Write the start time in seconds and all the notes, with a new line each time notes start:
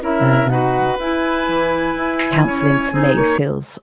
0.00 C#4 E4 A#4 E5
0.48 D#4 F#4 B4 F#5
0.98 E4 G#5
1.48 E3
1.95 E4
2.44 C#4 C#5
2.91 C4 D#4 G#4
3.15 A#3 C#5